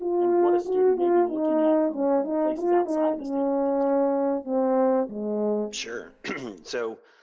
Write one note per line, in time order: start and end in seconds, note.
0.00 0.64 F4
0.65 0.96 F#4
0.96 1.28 F4
1.28 1.92 D#4
1.92 2.24 C#4
2.24 2.56 D#4
2.57 2.85 F4
2.85 3.17 D#4
3.18 4.44 C#4
4.44 5.08 C4
5.09 5.73 G#3